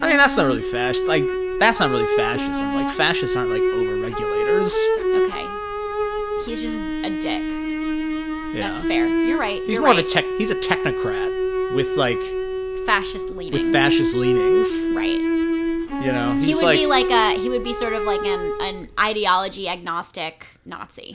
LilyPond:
\new Staff \with { instrumentName = "viola" } { \time 4/4 \tempo 4 = 102 cis'4 fis'2 gis'4 | cis'4 fis'2 gis'4 | a'8 fis'8 gis'2 dis'4~ | dis'2. e'4 |
fis'1~ | fis'2. e'4 | fis'4 e'2 cis'4 | fis'2 gis'2 | }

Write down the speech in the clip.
I mean, that's not really fascist. Like that's not really fascism. Like fascists aren't like over regulators. Okay. He's just a dick. Yeah, That's fair. You're right. He's You're more right. of a tech. He's a technocrat with like fascist leanings. with fascist leanings. Right. You know, He would like, be like a he would be sort of like an an ideology agnostic Nazi.